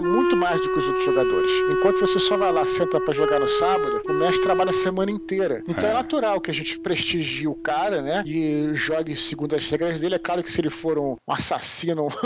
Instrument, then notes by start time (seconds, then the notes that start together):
clarinet
0.00 F4
0.48 F#4
3.12 G#4
4.04 F#4
4.93 E4